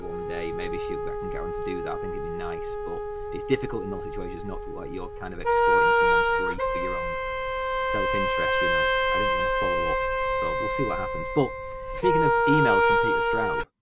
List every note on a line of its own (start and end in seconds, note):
0.00 5.44 G#4
5.44 6.53 A#4
6.58 12.02 C5
12.02 13.64 A#4